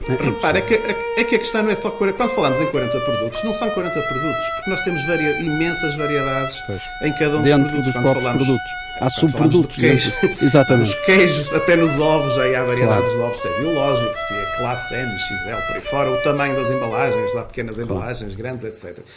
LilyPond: \new Staff \with { instrumentName = "violin" } { \time 4/4 \tempo 4 = 110 ais'1 | c''4 d''4 dis''4 e''4~ | e''8 fis''8 g''4 fis''4 e''4 | fis''1~ |
fis''2 g''4 fis''4 | d''4 cis''8 d''16 e''16 d''4 b'4~ | b'8 cis''8 d''4 e''4 fis''4~ | fis''8 e''8 d''4 cis''4 b'4 | }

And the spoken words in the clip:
É, Repara, é que, é que a questão não é só... Quando falamos em 40 produtos, não são 40 produtos, porque nós temos varia, imensas variedades pois. em cada um dos Dentro dentro dos próprios falamos, produtos. Há subprodutos. Queijo, Exatamente. Os queijos, até nos ovos, já há variedades claro. de ovos, se é biológico, se é classe M, XL, por aí fora, o tamanho das embalagens, há pequenas claro. embalagens, grandes, etc.